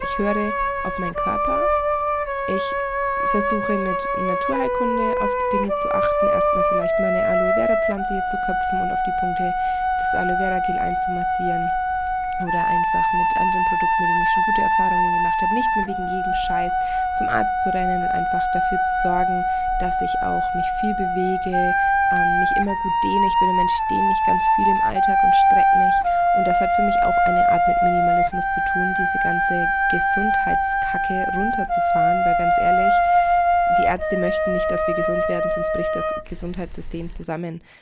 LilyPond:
\new Staff \with { instrumentName = "flute" } { \time 4/4 \tempo 4 = 53 cis''4 d''4 cis''2 | b'4 d''4 e''4 fis''4~ | fis''2. a''4~ | a''2 fis''2~ |
fis''2. g''4 | ais''4 a''4 g''4 f''4~ | f''4 g''2. | f''2 dis''2 | }